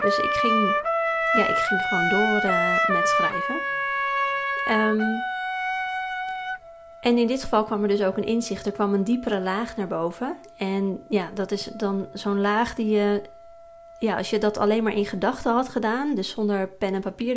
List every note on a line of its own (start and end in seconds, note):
0.00 0.82 D5
0.84 1.66 E5
1.67 2.48 F#5
2.48 2.89 E5
2.89 3.30 D5
3.31 4.95 C#5
4.98 6.58 F#5
6.58 15.62 E5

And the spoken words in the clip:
Dus ik ging, ja, ik ging gewoon door met schrijven. Um, en in dit geval kwam er dus ook een inzicht. Er kwam een diepere laag naar boven. En ja, dat is dan zo'n laag die je, ja, als je dat alleen maar in gedachten had gedaan, dus zonder pen en papier